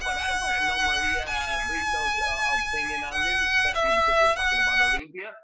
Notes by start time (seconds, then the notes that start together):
0.00 F#5
1.26 G#5
3.11 F#5
3.74 E5
4.36 F#5